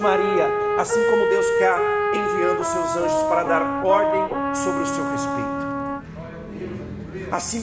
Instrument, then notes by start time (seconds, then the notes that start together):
trombone
0.00 G#4
0.88 A#4
1.76 G#4
2.60 E4
3.00 D#4
3.45 C#4
3.87 D#4
4.32 C#4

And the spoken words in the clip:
Maria, assim como Deus está enviando os seus anjos para dar ordem sobre o seu respeito. Assim